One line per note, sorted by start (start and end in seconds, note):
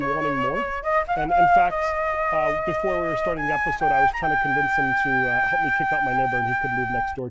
0.00 0.83 C#5
0.83 1.04 D#5
1.07 1.16 F5
1.16 1.27 F#5
1.27 1.69 F5
1.69 3.36 D#5
3.36 3.78 G#5
3.80 4.11 G5
4.13 4.22 A#5
4.22 7.18 G5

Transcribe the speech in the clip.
wanting more. And in fact, uh, before we were starting the episode, I was trying to convince him to uh, help me kick out my neighbor and he could move next door